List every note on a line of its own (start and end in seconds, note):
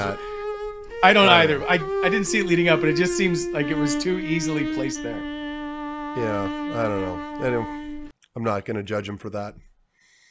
0.00 0.89 G#4
0.90 1.58 A#4
1.59 1.78 G#4
1.78 2.23 G4
2.26 3.59 F4
3.59 4.05 D4
4.07 4.94 D#4
4.94 8.10 D4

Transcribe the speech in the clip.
That. I don't either. I I didn't see it leading up, but it just seems like it was too easily placed there. Yeah, I don't know. Anyway, I'm not going to judge him for that